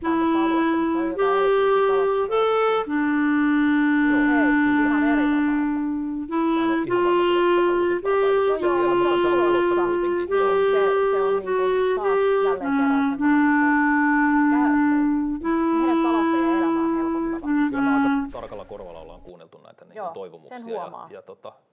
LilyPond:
\new Staff \with { instrumentName = "clarinet" } { \time 4/4 \tempo 4 = 105 e'2 g'2 | a'4 d'2.~ | d'2. e'4 | f'2 g'4 f'4~ |
f'2 g'2 | fis'4 g'4 cis'4 d'4~ | d'2. e'4~ | e'2~ e'8 d'8 cis'4 | }